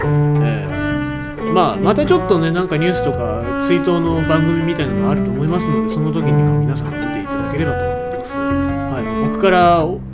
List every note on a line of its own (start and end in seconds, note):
0.02 0.69 D3
0.69 1.38 D4
1.39 1.72 A3
1.72 2.07 G3
2.08 2.74 F#3
2.74 3.42 B3
3.42 4.11 C#4
4.15 4.84 D4
4.84 5.51 G3
5.51 6.20 A3
6.20 6.89 D3
6.91 7.24 D4
7.24 7.59 C#4
7.59 8.28 B3
8.28 8.97 C#4
8.97 9.66 A3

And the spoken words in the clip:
えー、まあまたちょっとねなんかニュースとか追悼の番組みたいなのがあると思いますのでその時にま皆様見ていただければと思います。はいもう僕から